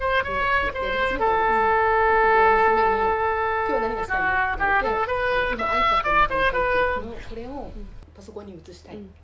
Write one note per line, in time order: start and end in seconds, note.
0.00 0.23 C5
0.23 0.72 C#5
0.74 1.19 C5
1.19 4.08 A4
4.08 4.56 F#4
4.59 4.83 G4
4.83 5.07 A4
5.07 5.55 B4
5.58 6.03 E5
6.03 6.27 D5
6.29 6.53 C5
6.53 7.01 B4